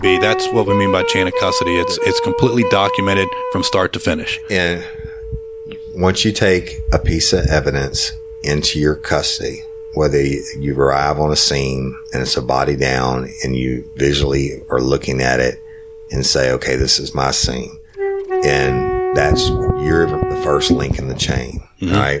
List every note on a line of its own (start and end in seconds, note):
0.02 0.66 F#4
0.66 0.97 B4
0.97 1.30 A#4
1.31 1.96 B4
1.96 2.59 A#4
2.59 3.89 B4
3.89 17.91 A4
17.93 18.26 G4
18.27 20.88 F#4